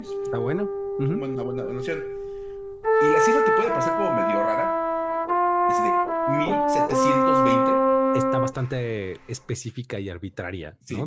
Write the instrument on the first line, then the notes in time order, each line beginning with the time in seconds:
trombone
0.00 G4
2.84 A4
3.67 E4
5.28 F4
6.07 E4
6.49 D4
6.91 C4